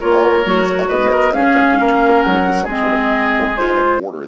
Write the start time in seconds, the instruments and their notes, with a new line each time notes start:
0.00 bassoon A#3, clarinet F4, oboe A#4, flute C#5
0.44 bassoon F#3, clarinet F#4
0.88 bassoon B3, oboe B4, flute D#5
1.11 oboe A#4
1.32 bassoon C#4, clarinet C#4, oboe G#4, flute F5
1.79 bassoon A#3, oboe A#4
2.21 bassoon F#3, flute F#5
2.64 bassoon G#3, clarinet C4, oboe G#4, flute D#5
3.56 clarinet F4, flute C5